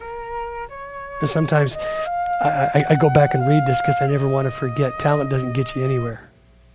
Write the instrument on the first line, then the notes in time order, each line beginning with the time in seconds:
flute
0.00 A#4
0.68 C#5
1.72 D#5
2.05 F5
2.72 F#5
3.40 F5
4.07 D#5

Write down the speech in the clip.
And sometimes I, I, I go back and read this because I never want to forget talent doesn't get you anywhere